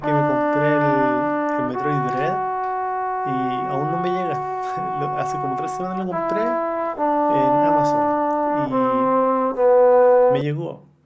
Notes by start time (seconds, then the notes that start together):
0.02 D4
1.73 F#4
6.11 E4
6.96 D4
8.69 C4
9.55 B3